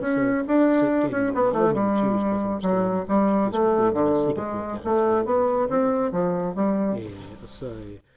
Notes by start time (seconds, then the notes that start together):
0.00 C#4
0.47 D4
1.10 C#4
1.34 B3
1.52 A3
1.74 G3
2.62 F#3
3.08 G3
3.51 A3
3.93 D3
4.35 G#3
4.84 A3
5.25 B3
5.69 C4
6.12 F3
6.55 G3